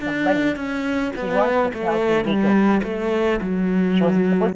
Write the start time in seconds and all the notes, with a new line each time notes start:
0.00 D4
0.56 C#4
1.15 B3
1.73 A3
2.24 G3
2.83 A3
3.41 F#3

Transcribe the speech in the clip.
some money. She runs hotels in Lagos. She was supposed